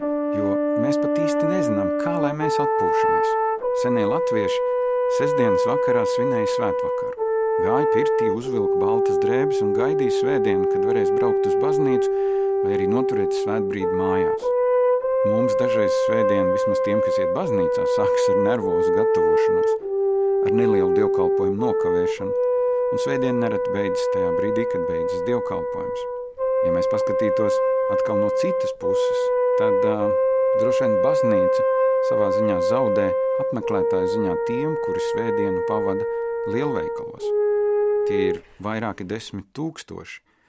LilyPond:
\new Staff \with { instrumentName = "horn" } { \time 4/4 \tempo 4 = 50 d'2 a'4 b'4~ | b'2 a'4 g'4~ | g'2.~ g'8 a'8 | b'8 c''2 b'4 a'8~ |
a'8 g'4. a'8 b'4.~ | b'2 c''2 | b'4 c''2. | ais'2. gis'4 | }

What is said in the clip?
jo mēs pat īsti nezinām, kā lai mēs atpūšamies. Senie latvieši sestdienas vakarā svinēja svētvakaru. Gāja pirtī, uzvilka baltas drēbes un gaidīja svētdienu, kad varēs braukt uz baznīcu vai arī noturēt svētbrīdi mājās. Mums dažreiz svētdiena, vismaz tiem, kas iet baznīcā, sākas ar nervozu gatavošanos– ar nelielu dievkalpojumu nokavēšanu, un svētdiena nereti beidzas tajā brīdī, kad beidzas dievkalpojums. Ja mēs paskatītos atkal no citas puses, tad uh, droši vien baznīca savā ziņā zaudē apmeklētāju ziņā tiem, kuri svētdienu pavada lielveikalos. Tie ir vairāki desmit tūkstoši,